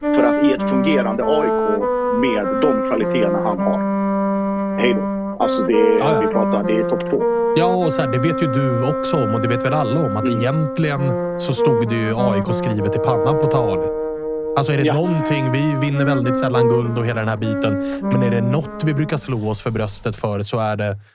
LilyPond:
\new Staff \with { instrumentName = "bassoon" } { \time 4/4 \tempo 4 = 100 d'4 g4 a4 b4 | c'4 f4 g2~ | g4 c'8 ais8 a8 g8 f4 | ais4 c'2.~ |
c'2~ c'16 f4 ais8 gis16~ | gis16 g8 f8 dis2~ dis8.~ | dis4 dis'4. cis'8 c'8 ais8 | gis4 cis'4 g4 gis4 | }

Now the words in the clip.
För att i ett fungerande AIK med de kvaliteterna han har hej då. Alltså det, ja, ja. vi pratar, det är topp två. Ja, och så här, det vet ju du också om och det vet väl alla om att Mm. egentligen så stod det ju AIK skrivet i pannan på Tahali. Alltså är det Ja. någonting, vi vinner väldigt sällan guld och hela den här biten. Men är det något vi brukar slå oss för bröstet för så är det